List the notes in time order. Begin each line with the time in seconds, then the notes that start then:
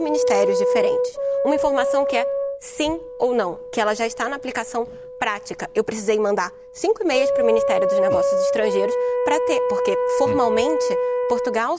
0.00 B4
1.14 C#5
2.61 B4
7.11 C#5
8.60 B4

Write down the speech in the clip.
ministérios diferentes. Uma informação que é sim ou não, que ela já está na aplicação prática. Eu precisei mandar cinco e-mails para o Ministério dos Negócios Estrangeiros para ter, porque formalmente Portugal